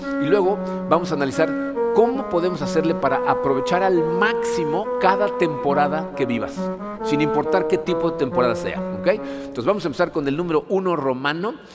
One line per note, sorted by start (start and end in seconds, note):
0.00 0.41 C#4
0.41 1.29 F#3
1.30 1.74 C#4
1.74 2.13 A#3
2.13 2.57 G#3
2.60 3.04 F#3
3.04 3.92 B3
3.94 4.81 A#3
4.82 5.67 B3
5.67 6.11 F#3
6.11 6.54 C#3
6.56 6.77 F#3
6.78 6.98 G#3
6.98 7.42 A3
7.42 7.84 D#3
7.84 8.28 E3
8.30 8.74 F3
8.74 9.13 F#3
9.13 9.57 C#3